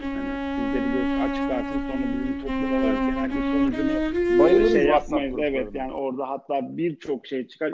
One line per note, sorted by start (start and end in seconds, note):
0.00 2.45 C#4
2.45 3.29 C4
3.29 3.71 C#4
3.71 4.13 D#4
4.13 4.96 F4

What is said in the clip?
Hani biz de biliyorsun açıklarsın sonra bizim toplum olarak Tabii. genellikle sonucunu Bayılırız şey yapmayız. Evet yani orada hatta birçok şey çıkar.